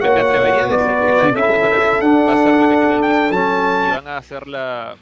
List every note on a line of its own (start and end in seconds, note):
0.00 0.68 A#3
0.00 1.32 F#4
0.00 0.67 C#5
0.00 0.66 F#5
0.68 1.34 B3
0.68 1.31 B4
0.68 1.35 D5
1.31 2.00 C#4
1.31 3.95 A4
1.31 2.01 E5
1.38 2.03 E4
2.00 3.31 D4
2.00 3.32 D4
2.00 2.99 F#5
3.02 3.31 G5
3.31 3.97 F#3
3.31 3.97 C#4
3.31 3.97 A5